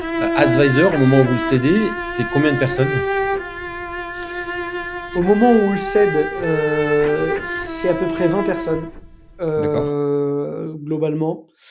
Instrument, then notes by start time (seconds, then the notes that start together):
cello
0.00 E4
0.61 F4
0.95 G4
1.24 E4
1.56 F4
2.76 G4
3.38 F4
5.22 G4
6.43 A4
7.07 G4
7.37 F4
7.66 E4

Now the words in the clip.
Euh, Advisor, au moment où vous le cédez, c'est combien de personnes? Au moment où on le cède, euh, c'est à peu près 20 personnes, globalement.